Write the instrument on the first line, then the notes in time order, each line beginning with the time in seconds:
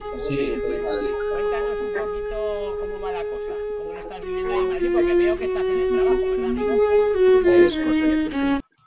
viola
0.00 G#4
4.22 F#4
4.79 F4
5.38 F#4
6.56 G#4
7.14 F#4
7.42 F4
7.71 D#4
8.31 C#4